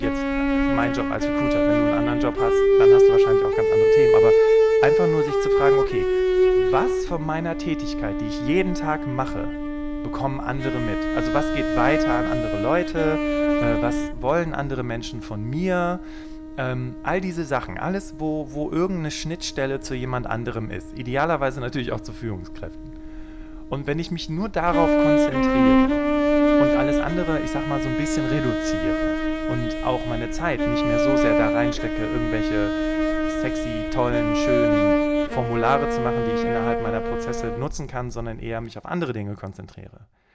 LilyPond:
\new Staff \with { instrumentName = "viola" } { \time 4/4 \tempo 4 = 51 cis'4 d'4 g'4 a'4~ | a'8 g'8 fis'4 d'2~ | d'4 dis'2 d'4 | dis'1~ |
dis'1~ | dis'4 d'8 c'8 d'4 dis'4~ | dis'2 d'4 dis'4~ | dis'4 d'4 ais2 | }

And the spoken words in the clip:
Jetzt äh, mein Job als Recruiter. Wenn du einen anderen Job hast, dann hast du wahrscheinlich auch ganz andere Themen. Aber einfach nur sich zu fragen, okay, was von meiner Tätigkeit, die ich jeden Tag mache, bekommen andere mit? Also was geht weiter an andere Leute? Äh, was wollen andere Menschen von mir? Ähm, all diese Sachen, alles, wo, wo irgendeine Schnittstelle zu jemand anderem ist. Idealerweise natürlich auch zu Führungskräften. Und wenn ich mich nur darauf konzentriere und alles andere, ich sag mal, so ein bisschen reduziere und auch meine Zeit nicht mehr so sehr da reinstecke, irgendwelche sexy, tollen, schönen Formulare zu machen, die ich innerhalb meiner Prozesse nutzen kann, sondern eher mich auf andere Dinge konzentriere.